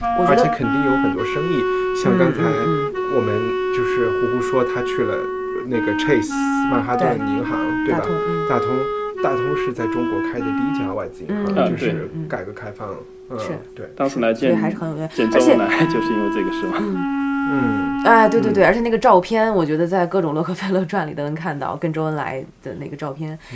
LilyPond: \new Staff \with { instrumentName = "clarinet" } { \time 4/4 \tempo 4 = 103 ais4 cis'4 fis'2 | gis'4 fis'2.~ | fis'4.~ fis'16 dis'4 cis'4 b16~ | b16 cis'8 dis'4 gis'2 fis'16~ |
fis'8. e'4 cis'4 fis'4~ fis'16~ | fis'1~ | fis'2 e'2~ | e'4 cis'2. | }